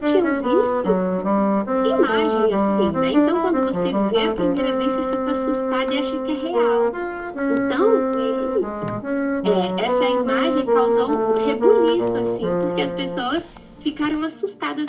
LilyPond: \new Staff \with { instrumentName = "bassoon" } { \time 4/4 \tempo 4 = 145 d'8 cis'8 b4 fis4 g4 | c'4 a4 g4 c'8 d'8 | e'8 c'8 f8 g8 a8 f8 c'4~ | c'2.~ c'8. ais16~ |
ais8. f'4 cis'4 c'4~ c'16~ | c'8. gis4 cis'4 fis4 b16~ | b8. c'4 ais4 a4~ a16 | ais4 ais,4 f2 | }